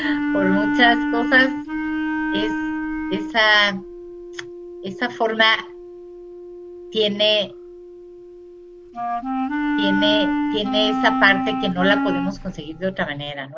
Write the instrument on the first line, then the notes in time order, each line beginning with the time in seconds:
clarinet
0.00 D4
1.65 D#4
3.33 F4
8.93 A#3
9.22 C4
9.48 D4
10.61 C4
11.75 C#4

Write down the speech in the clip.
por muchas cosas, es esa, esa forma tiene tiene, tiene esa parte que no la podemos conseguir de otra manera, ¿no?